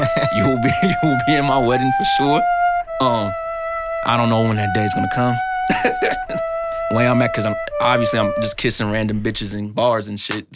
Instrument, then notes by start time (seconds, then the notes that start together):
flute
0.00 E5
0.54 F5
1.69 G5
2.25 F5
2.86 E5
4.54 F#5
6.26 E5
7.70 D5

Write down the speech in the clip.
you will be you will be in my wedding for sure. Um, I don't know when that day is gonna come. Way I'm at, cause I'm obviously I'm just kissing random bitches in bars and shit.